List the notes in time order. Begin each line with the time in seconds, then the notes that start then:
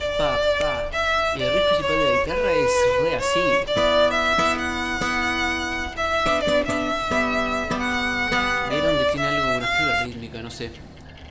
0.00 D5
0.92 E5
1.39 D5
1.81 C#5
2.28 B4
3.18 C#5
3.67 D5
4.11 E5
4.58 F#5
5.96 E5
6.40 D5
6.65 E5
7.79 F#5
8.70 D5
9.17 E5
9.60 F5